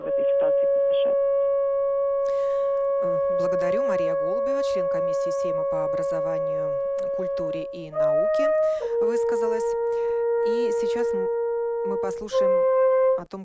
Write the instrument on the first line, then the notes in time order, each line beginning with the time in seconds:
horn
0.00 C#5
7.92 D#5
8.81 A#4
12.30 C5